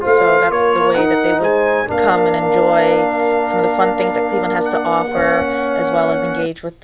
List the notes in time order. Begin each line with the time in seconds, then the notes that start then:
0.00 A3 F4 C5 F5
0.49 A#3 A#4 C#5
0.94 D#4 F#5
1.39 G#3 C5 G#5
1.86 A#3 D4 A#4 F5
4.64 F#5
4.98 B4
5.10 C#4 C#5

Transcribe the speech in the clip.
So that's the way that they would come and enjoy some of the fun things that Cleveland has to offer, as well as engage with